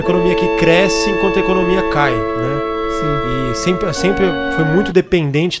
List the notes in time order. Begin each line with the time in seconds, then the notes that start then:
0.00 A3 E4 C#5 A5
1.97 E5
3.94 A#3 C#4 F#5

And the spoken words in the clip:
economia que cresce enquanto a economia cai, né? Sim. E sempre, sempre foi muito dependente